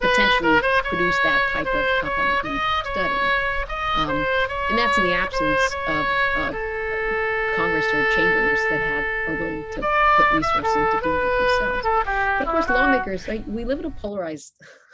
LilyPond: \new Staff \with { instrumentName = "oboe" } { \time 4/4 \tempo 4 = 147 b'4 ais'8 c''8 cis''2 | c''4 cis''4 dis''4 cis''4~ | cis''4 dis''4 c''4 cis''4~ | cis''4 c''4 cis''2 |
a'1~ | a'1 | d''4. e''8 a'4 b'4~ | b'4 a'8 g'4 e'8 fis'4 | }